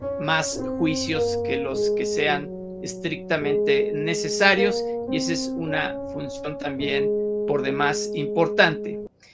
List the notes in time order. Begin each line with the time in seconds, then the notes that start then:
0.00 C#4
0.58 C4
1.13 A#3
1.72 G#3
2.25 F#3
3.40 G#3
4.55 A#3
5.06 C4
5.66 C#4
6.79 G#3